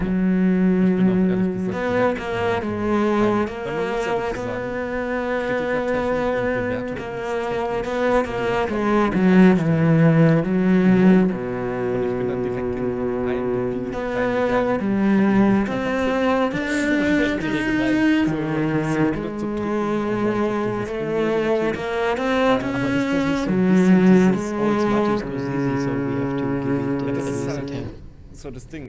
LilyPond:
\new Staff \with { instrumentName = "cello" } { \time 4/4 \tempo 4 = 69 fis2 b8 ais8 gis4 | ais4 b2. | ais4 b8 ais8 gis8 fis8 e4 | fis4 b,2. |
b4 g4 c'4 d'4 | dis'4 dis4 gis2 | a4 ais8 c'8 cis'4 fis4 | gis4 cis2. | }